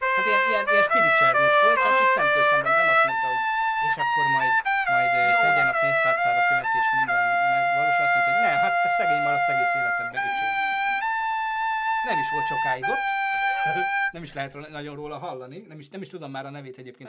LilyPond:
\new Staff \with { instrumentName = "trumpet" } { \time 4/4 \tempo 4 = 136 c''4. d''8 e''4 d''4 | c''4 d''4 e''4 a''4~ | a''4 ais''4 a''8 g''8 f''4~ | f''4 e''4 f''4 a''4 |
f''1~ | f''2. g''4~ | g''4 a''2.~ | a''4 g''2. | }